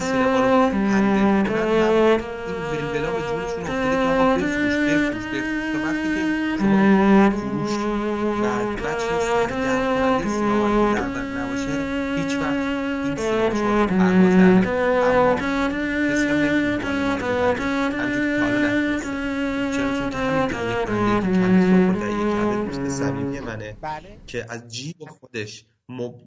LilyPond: \new Staff \with { instrumentName = "cello" } { \time 4/4 \tempo 4 = 82 c'4 g4 a4 ais4~ | ais4 c'4 d'4 dis'4~ | dis'4 g4 gis2 | ais4 c'4 gis4 cis'4~ |
cis'2 a8 gis8 fis4 | b4 cis'8 d'4. cis'8 b8 | cis'8 d'4. cis'4. c'8 | ais8 gis8 fis4 gis4 cis4 | }